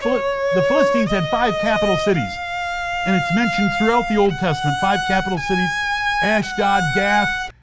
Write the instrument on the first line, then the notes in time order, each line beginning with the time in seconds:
violin
0.00 C#5
1.06 D#5
2.13 F5
4.30 F#5
5.36 G#5
6.42 F#5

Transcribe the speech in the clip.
the Philistines had five capital cities, and it's mentioned throughout the Old Testament five capital cities Ashdod, Gath,